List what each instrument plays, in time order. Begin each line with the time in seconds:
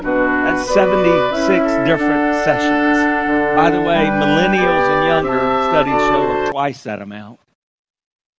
0.00 bassoon B2, clarinet D4, oboe F#4, flute B4
0.65 bassoon B3, clarinet F#4, oboe B4, flute D5
1.30 bassoon C#4, clarinet E4, flute E5
1.64 oboe A4
1.97 bassoon D4, clarinet D4, flute F#5
3.26 bassoon D3
3.92 bassoon G3, oboe B4, flute G5
4.56 bassoon B3, clarinet G4, oboe D5
5.21 bassoon C4, oboe E5, flute A5
5.86 bassoon D3, clarinet F#4, oboe D5
6.21 oboe C5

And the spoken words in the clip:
that's 76 different sessions. By the way, millennials and younger, studies show, are twice that amount.